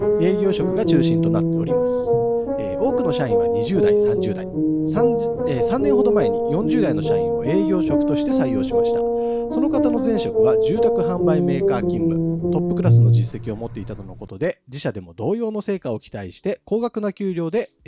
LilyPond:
\new Staff \with { instrumentName = "tuba" } { \time 4/4 \tempo 4 = 145 gis4. fis8 e2 | b4 ais4 cis'4 b4 | ais4 gis4 fis4 dis4 | ais4 b8 ais8 gis4 ais4 |
dis4 ais4 dis'4 d'4 | c'4 ais2 dis'8 d'8 | c'8 ais8 a4 ais4 f4 | g8 f8 e4 f4 ais,4 | }